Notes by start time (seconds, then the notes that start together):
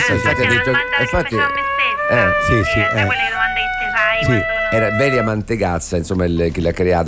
0.00 B4
1.32 C#5
1.97 D5
2.62 E5
2.97 F#5
3.13 G5
3.33 F#5
3.96 E5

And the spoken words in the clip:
Eh, sì. infatti è una detto- domanda infatti- che facevo a me stessa. eh, sì, sì, eh. quelle domande che te fai Sì, quando non... Era Veria Mantegazza, insomma, il, chi l'ha creato.